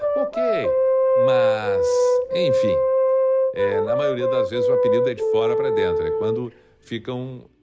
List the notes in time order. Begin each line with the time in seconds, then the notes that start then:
0.00 D5
0.33 E5
0.63 C5
1.62 B4
2.29 C5
3.55 B4
3.71 A4
3.86 D5
4.19 C5
4.52 B4
5.17 A4